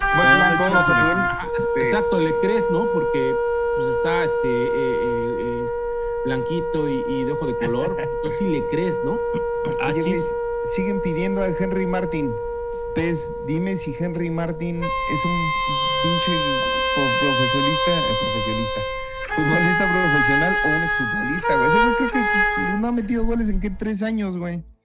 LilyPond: \new Staff \with { instrumentName = "oboe" } { \time 4/4 \tempo 4 = 84 g'4 f'4 ais'2~ | ais'1~ | ais'1~ | ais'1~ |
ais'1~ | ais'8. c''2.~ c''16~ | c''2. gis'4~ | gis'2 ais'4 gis'4 | }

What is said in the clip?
Como es blanco, ojo azul. Sí. Exacto, le crees, ¿no? Porque pues está este eh, eh, eh, blanquito y, y de ojo de color. Entonces sí le crees, ¿no? Ah, Oye, chis. siguen pidiendo a Henry Martin. Pez, dime si Henry Martin es un pinche po- profesionista, eh, futbolista profesional o un exfutbolista, güey. Ese güey creo que no ha metido goles en qué tres años, güey.